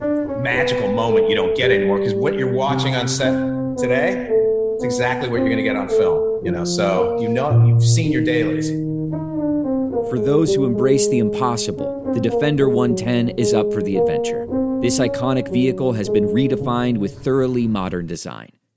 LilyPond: \new Staff \with { instrumentName = "tuba" } { \time 4/4 \tempo 4 = 112 d'8 cis'8 b4 a4 g4~ | g4 c4 c'4 b4 | a4 b4 c'4 a4 | f4 ais4 ais,4 dis4~ |
dis4 dis'8 d'8 c'8 ais8 gis8 g8 | gis2 cis'8 c'8 ais8 gis8 | fis4 gis4 ais4 c'4 | cis'4 fis4 gis4 cis4 | }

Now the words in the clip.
magical moment you don't get anymore because what you're watching on set today, it's exactly what you're going to get on film. You know, so you know you've seen your dailies. For those who embrace the impossible, the Defender 110 is up for the adventure. This iconic vehicle has been redefined with thoroughly modern design.